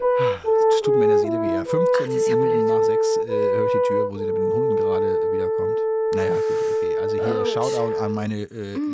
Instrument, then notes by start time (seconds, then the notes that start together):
horn
0.00 B4
0.44 A4
0.82 G#4
1.23 E4
1.65 B4
2.05 A4
3.28 B4
4.15 A4